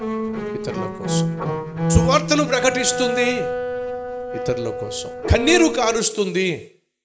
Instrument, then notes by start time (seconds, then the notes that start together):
double bass
0.00 A3
0.36 G#3
0.73 F#3
1.05 E3
1.44 D#3
1.78 E3
2.45 B3
5.28 A#3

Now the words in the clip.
ఇతరుల కోసం. సువార్తను ప్రకటిస్తుంది ఇతరుల కోసం. కన్నీరు కారుస్తుంది